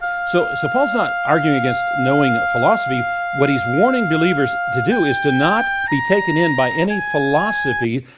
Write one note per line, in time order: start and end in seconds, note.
0.00 4.90 F5
4.90 5.87 G5
5.87 6.85 A#5
6.89 7.85 G#5